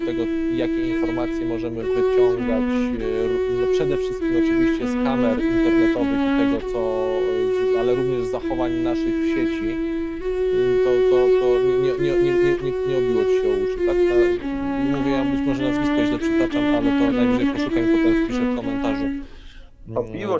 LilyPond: \new Staff \with { instrumentName = "viola" } { \time 4/4 \tempo 4 = 100 e'2. fis'4 | b4 fis'2 e'4 | b4 e'4 cis'4 fis'4~ | fis'2 e'2~ |
e'4 fis'2. | f'4 fis'2 f'4 | cis'2 d'4 e'8 d'8 | cis'8 b8 cis'16 d'16 e'4 b8 cis'4 | }